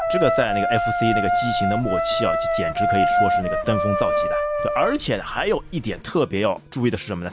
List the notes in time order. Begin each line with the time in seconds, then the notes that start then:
0.00 E5
0.47 F5
1.82 E5
2.74 F5
3.41 D#5
3.64 D5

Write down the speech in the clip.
这个在那个 FC 那个机型的末期啊，就简直可以说是那个登峰造极的。对，而且还有一点特别要注意的是什么呢？